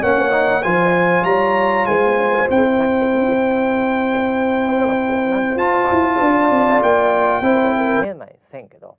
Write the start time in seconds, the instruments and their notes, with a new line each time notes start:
0.00 tuba A#3, trombone C#4, horn C#5, trumpet F#5
0.31 trombone D#4
0.62 tuba F3, trombone F4, horn C5, trumpet G#5
1.23 tuba G3, horn C#5, trumpet A#5
1.85 tuba G#3, horn C5, trumpet G#5
2.49 tuba C4, trombone E4, trumpet G5
5.56 tuba F4, trombone F4, trumpet A5
5.91 tuba E4
6.20 tuba D4, horn D5
6.50 tuba C4
6.82 tuba A#3, trumpet G5
7.41 tuba C4, trombone E4, horn C5
7.77 horn A#4